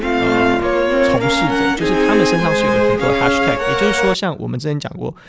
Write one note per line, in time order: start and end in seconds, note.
0.00 0.60 A3
0.00 0.59 C4
0.00 1.18 F4
0.00 0.61 F5
0.60 0.88 A#3
0.60 1.80 A#3
0.60 1.20 C#5
0.88 1.18 C4
1.18 1.77 C#4
1.18 1.78 A#4
1.18 1.49 F5
1.49 1.78 F#5
1.77 2.39 C4
1.77 2.36 D#4
1.77 2.38 G#4
1.77 2.99 G#5
2.38 2.98 G#3
2.38 3.59 G#4
2.38 2.98 C5
2.99 3.55 C#4
2.99 4.14 C#5
2.99 3.58 F5
3.55 4.14 A#3
3.55 4.14 A#4
3.55 4.14 F#5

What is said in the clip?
呃。从事者，就是他们身上是有很多 hashtag，也就是说，像我们之前讲过，